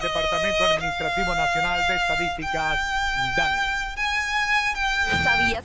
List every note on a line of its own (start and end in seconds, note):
0.00 0.79 D#5
0.80 2.38 F5
2.41 3.96 G5
3.96 4.74 G#5
4.74 5.53 G5